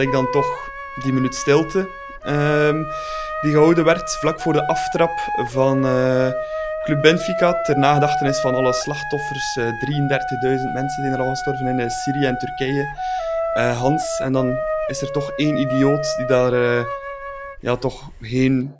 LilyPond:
\new Staff \with { instrumentName = "flute" } { \time 4/4 \tempo 4 = 109 b'4 cis''2. | dis''1 | fis''4 gis''4 cis''4 dis''4~ | dis''4 e''4 fis''4 dis''4 |
gis''2 fis''2~ | fis''2. gis''8 fis''8 | e''4 fis''8 e''8 dis''4 cis''4 | dis''2 cis''2 | }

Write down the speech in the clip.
ik dan toch, die minuut stilte um, die gehouden werd vlak voor de aftrap van Club Benfica, ter nagedachtenis van alle slachtoffers, 33.000 mensen zijn er al gestorven in Syrië en Turkije. Hans, en dan is er toch één idioot die daar ja, toch geen